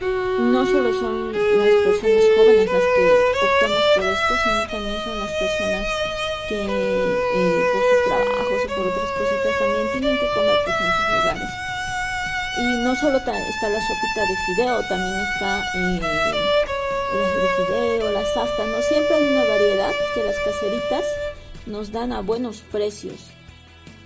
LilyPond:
\new Staff \with { instrumentName = "violin" } { \time 4/4 \tempo 4 = 90 fis'2 gis'4 a'4 | b'4 cis''8 d''8 e''4 dis''4~ | dis''2 b'2~ | b'4 cis''2 d''4 |
e''4 fis''2. | a''2 fis''2 | e''8 d''8 cis''2 d''4~ | d''1 | }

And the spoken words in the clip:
no solo son las personas jóvenes las que optamos por esto, sino también son las personas que eh, por sus trabajos o por otras cositas también tienen que comer pues en esos lugares. Y no solo está la sopita de fideo, también está eh, el ají de fideo, la safta, no siempre hay una variedad que las caseritas nos dan a buenos precios.